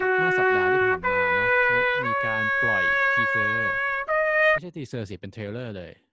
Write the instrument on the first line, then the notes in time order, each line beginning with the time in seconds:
trumpet
0.00 F#4
1.03 B4
2.03 C#5
4.07 D#5